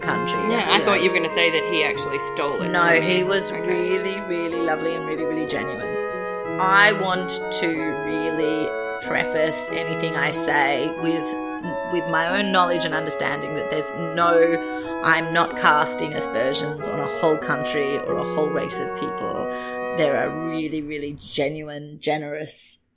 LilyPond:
<<
  \new Staff \with { instrumentName = "trumpet" } { \time 4/4 \tempo 4 = 93 c''4 cis''4 c''4 ais'4~ | ais'4 b'2 cis''4 | dis''2 e''4 fis''4 | gis''4 fis''4. e''4. |
gis''2 a''4 gis''4 | e''2 fis''4 gis''4 | fis''2 e''4 dis''4 | cis''2 dis''2 | }
  \new Staff \with { instrumentName = "horn" } { \time 4/4 gis'4 ais'4 gis'2 | g'4 gis'2 fis'4~ | fis'4 b'2 a'4 | gis'4 cis''4 b'2~ |
b'2 cis''4 dis''4 | cis''2 b'2~ | b'4 cis''8 ais'8 b'8 cis''8 dis''8 b'8~ | b'4 ais'4 b'2 | }
  \new Staff \with { instrumentName = "trombone" } { \time 4/4 f'4 dis'2 f'4 | dis'2 e'4 cis'4 | b8 cis'8 gis'2 cis'8 dis'8 | e'2 dis'4 gis'4 |
e'4 fis'4 e'4 dis'4 | gis'2 fis'4 e'4 | dis'4 cis'4 gis'4 fis'4 | gis'4 fis'2. | }
  \new Staff \with { instrumentName = "tuba" } { \time 4/4 f4 g4 gis4 cis4 | dis4 gis2 ais4 | b8 ais8 gis8 fis8 e4 fis4 | cis'8 b8 a4 b4 e4 |
e'4 dis'4 cis'4 c'4 | cis'2 dis'4 e'4 | b4 ais4 gis8 ais8 b4 | f4 fis4 b2 | }
>>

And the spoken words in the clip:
country. yeah, I know. thought you were going to say that he actually stole it. No, he was Okay. really, really lovely and really, really genuine. I want to really preface anything I say with with my own knowledge and understanding that there's no I'm not casting aspersions on a whole country or a whole race of people. There are really, really genuine, generous